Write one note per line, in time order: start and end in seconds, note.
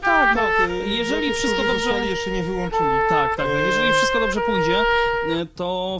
0.02 0.35 G4
0.35 0.67 A4
0.67 2.70 A#4
2.72 3.37 A4
3.37 4.35 C5
4.35 5.36 A#4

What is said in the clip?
tak. No. Tak, y, jeżeli tych, wszystko dobrze... zostali, jeszcze nie wyłączyli. Tak, tak, tak. Jeżeli wszystko dobrze pójdzie, to